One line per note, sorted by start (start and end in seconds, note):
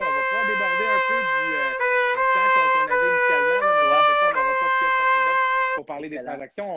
0.00 1.79 C5
1.79 2.15 B4
2.16 2.88 C5
2.89 3.60 B4
3.60 4.33 D5
4.34 5.78 C5